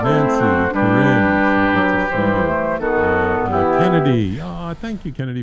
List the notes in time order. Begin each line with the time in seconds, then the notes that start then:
0.00 A3 C4 E4 C5
0.39 F#4
0.70 G3 D4 G4 B4
1.73 F#3
2.09 E3 G3 C5
2.45 A3
2.79 D#3 B3 F#4 A4
3.49 E3 E4 G4